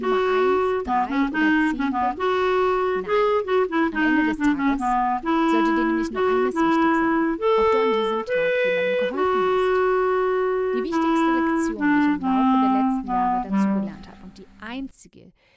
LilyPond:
\new Staff \with { instrumentName = "clarinet" } { \time 4/4 \tempo 4 = 138 fis'2 b8 cis'8 dis'4 | cis'8 b8 fis'2 gis'4 | fis'8 e'8 dis'4 d'8 cis'8 b4 | e'2 fis'4 e'4~ |
e'4 a'2 b'4~ | b'4 fis'2.~ | fis'4 e'2 d'4 | c'2 b4 g4 | }